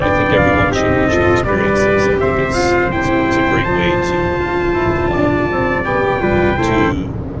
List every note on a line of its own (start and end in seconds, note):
0.00 0.71 B3
0.00 0.75 D4
0.00 0.71 D5
0.00 0.36 G5
0.36 0.73 F5
0.71 1.44 C4
0.71 1.11 D#4
0.71 1.07 G4
0.71 1.44 D#5
1.08 1.43 F4
1.08 1.45 A4
1.43 2.18 G3
1.43 2.53 G4
1.43 2.20 B4
1.43 2.17 D5
2.20 2.93 C4
2.20 5.12 C5
2.20 2.53 E5
2.53 2.90 F4
2.53 2.90 F5
2.91 3.65 C3
2.91 3.64 E4
2.91 3.64 G5
3.64 4.38 F3
3.64 5.84 F4
3.64 5.83 A5
4.38 4.73 F4
4.73 5.10 E4
5.12 5.50 D4
5.12 6.21 D5
5.51 5.84 C4
5.84 6.20 B3
5.84 6.20 G4
5.84 6.93 G5
6.20 6.56 G3
6.20 6.56 F4
6.20 6.56 B4
6.56 6.93 A3
6.56 6.93 E4
6.56 6.93 C5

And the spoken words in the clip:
I think everyone should should experience this. I think it's it's a, it's a great way to um, to